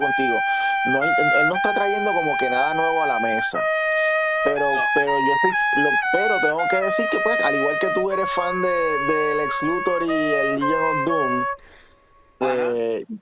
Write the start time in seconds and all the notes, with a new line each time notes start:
0.00 G5
1.01 F5
1.53 G5
3.54 D#5
4.55 G#5
5.06 A#5
5.52 G#5
6.02 F#5
6.58 F5
6.81 D#5
8.10 C#5
10.07 D#5
10.61 C5
11.07 C#5